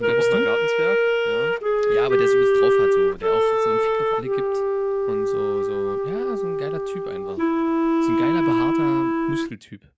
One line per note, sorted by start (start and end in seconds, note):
0.00 1.58 A#4
1.61 2.08 G#4
2.08 3.13 G4
3.20 4.22 A4
4.22 7.37 G4
7.37 9.47 E4